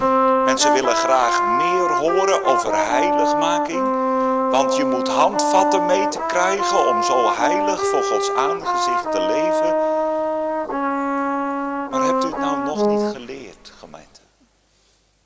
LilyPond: \new Staff \with { instrumentName = "trombone" } { \time 4/4 \tempo 4 = 146 c'4. d'8 e'4 f'4~ | f'4 g'4 f'8 dis'8 d'4~ | d'4 c'2.~ | c'4 d'2 e'4 |
f'2 d'4 g'4~ | g'4 f'4 dis'2~ | dis'2 cis'2~ | cis'4 c'4 cis'4 gis4 | }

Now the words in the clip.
Mensen willen graag meer horen over heiligmaking. Want je moet handvatten mee te krijgen om zo heilig voor Gods aangezicht te leven. Maar hebt u het nou nog niet geleerd, gemeente?